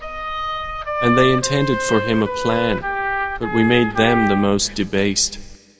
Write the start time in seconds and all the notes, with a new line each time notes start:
0.00 D#5
0.85 D5
1.41 C5
2.24 B4
2.81 G4
3.41 G#4
3.94 G4